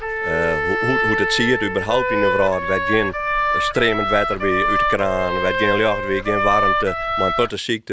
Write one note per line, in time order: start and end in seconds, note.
0.00 1.88 A4
1.89 2.51 B4
2.51 3.12 C#5
3.12 3.74 D5
3.74 4.36 E5
4.39 4.97 D5
4.97 6.22 C5
6.24 6.85 D5
6.85 7.48 E5